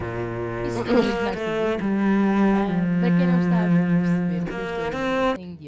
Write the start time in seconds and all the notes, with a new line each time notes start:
0.00 A#2
0.88 A#3
1.34 A3
1.81 G3
2.67 F3
4.50 A#3
4.92 C4